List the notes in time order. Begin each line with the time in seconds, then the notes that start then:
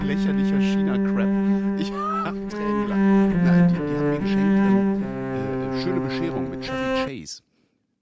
0.00 G3
2.50 G#3
2.89 G3
3.33 F3
3.78 D3
4.20 G3
5.01 C3
6.67 C4